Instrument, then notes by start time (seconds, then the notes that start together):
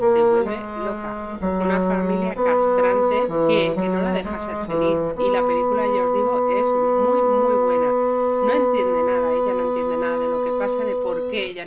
bassoon
0.00 A#3
0.44 G#3
1.41 F#3
2.35 B3
3.28 E3
3.75 F#3
4.24 G#3
4.67 E3
5.15 B3